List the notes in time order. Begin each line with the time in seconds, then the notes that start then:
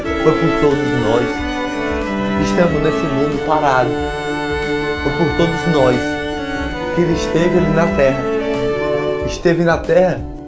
0.00 C#4 E4 A4 E5
0.69 D4 F#5
1.02 C#4
1.37 B3 B4
1.73 A3
2.06 G3 E5
2.68 A3 C#4 A4
3.36 D3 D4 F#5
5.38 D4
6.37 C#4
6.71 B3 B4
7.04 A3
7.38 G3 E5
8.04 A3 C#4 A4
8.39 D5
8.69 D3 F#4